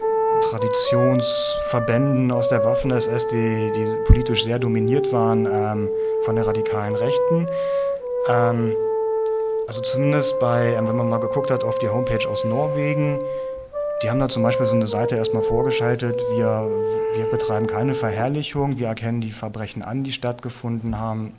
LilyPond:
\new Staff \with { instrumentName = "horn" } { \time 4/4 \tempo 4 = 105 a'4 b'8 cis''8 d''2 | cis''4 a'2. | g'2 a'2 | b'4 cis''4 b'4 a'4~ |
a'4 c''2.~ | c''1 | d''4 c''4 ais'8 a'4. | b'4 a'2. | }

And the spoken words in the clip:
Traditionsverbänden aus der Waffen-SS, die, die, politisch sehr dominiert waren ähm, von den radikalen Rechten. Ähm, also zumindest bei, ähm, wenn man mal geguckt hat auf die Homepage aus Norwegen, die haben da zum Beispiel so eine Seite erstmal vorgeschaltet, wir, wir betreiben keine Verherrlichung, wir erkennen die Verbrechen an, die stattgefunden haben.